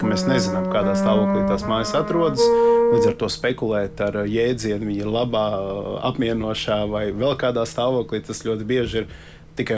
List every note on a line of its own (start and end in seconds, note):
0.00 0.78 F#3
0.80 1.58 G3
1.60 2.35 G#3
2.35 3.12 A#3
3.12 9.73 D#3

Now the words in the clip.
ka mēs nezinām, kādā stāvoklī tās mājas atrodas. Līdz ar to spekulēt ar jēdzienu, viņa ir labā, apmierinošā vai vēl kādā stāvoklī, tas ļoti bieži ir tikai